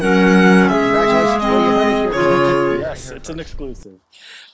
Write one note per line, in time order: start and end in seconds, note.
0.00 0.70 F#3
0.00 1.04 C#4
0.00 0.70 A#4
0.00 0.68 F#5
0.68 2.10 G#3
0.68 2.80 G#4
0.68 1.38 E5
1.04 1.21 C4
1.22 1.39 A#3
1.39 2.10 C4
1.39 2.09 D#5
2.10 2.80 C#3
2.10 2.83 F4
2.10 2.81 C#5